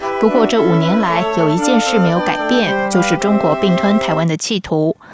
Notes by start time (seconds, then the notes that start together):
0.00 E4 G4 B4 E5
0.27 D4 F#4
0.52 C#4 E4 A4
0.81 B4
1.03 A3 A4 C#5
1.55 D4 D5 F5
1.84 C4
2.12 B3 D4 G5
2.37 A3
2.63 G3 G4 C5
2.91 B4 F5
3.18 C4 C5 E5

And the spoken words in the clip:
不过，这五年来有一件事没有改变，就是中国并吞台湾的企图。